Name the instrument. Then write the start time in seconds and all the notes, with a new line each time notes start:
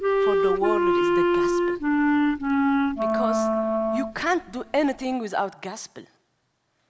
clarinet
0.00 G4
0.60 F4
1.78 D4
2.38 C#4
2.94 A3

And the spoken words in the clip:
for the World is the Gospel. Because you can't do anything without gospel.